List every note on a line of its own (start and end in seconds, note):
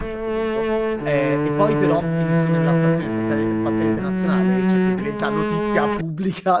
0.00 0.99 A3
1.00 2.00 D3
2.00 3.00 E3
3.01 3.98 A2
3.98 4.98 F#3
5.00 6.00 G#3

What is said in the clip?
a un certo punto, eh, e poi però finiscono nella stazione stazia- spaziale internazionale, cioè che diventa notizia pubblica